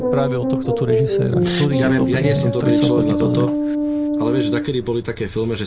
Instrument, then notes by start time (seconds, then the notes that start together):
tuba
0.00 B3
0.42 C4
0.67 A#3
0.86 A3
1.08 G3
1.32 F3
1.70 C4
2.21 C#4
2.62 D4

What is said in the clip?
práve od tohto tu režiséra. Ktorý ja, viem, ja nie som dobrý človek na toto, ale vieš, takedy boli také filmy, že